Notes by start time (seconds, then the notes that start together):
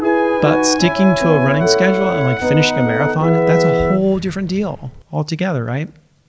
0.00 E4 G#4 B4 G#5
0.37 D#4
0.44 F#4
0.79 C#4 E4 C#5
1.20 B3
1.59 A3 F#5
2.40 B3 D#4 B4
2.83 A4
3.18 E3 B3 G#4 E5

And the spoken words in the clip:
but sticking to a running schedule and like finishing a marathon, that's a whole different deal altogether, right?